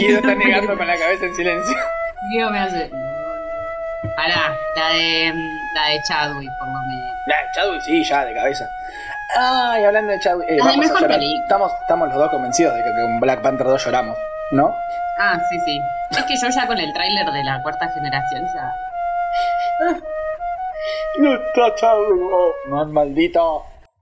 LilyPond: \new Staff \with { instrumentName = "flute" } { \time 4/4 \tempo 4 = 84 b'4 cis''4 dis''8 e''8 fis''4 | e''2 dis''4 gis''4~ | gis''4 fis''2.~ | fis''8 gis''2 f''4.~ |
f''8 fis''4 f''4 dis''4.~ | dis''8 f''2 fis''4 gis''8~ | gis''8 fis''2 f''4. | dis''8 f''16 fis''16 dis''2 cis''4 | }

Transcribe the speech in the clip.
Guido está negando con la cabeza en silencio. Guido me hace. No, no. Pará, la de, mm, la de Chadwick, por lo menos. La de Chadwick, sí, ya, de cabeza. Ay, hablando de Chadwick, eh, vamos a llorar. Estamos, estamos los dos convencidos de que con Black Panther 2 lloramos, ¿no? Ah, sí, sí. Es que yo ya con el tráiler de la cuarta generación ya. No está Chadwick, oh, no, maldito.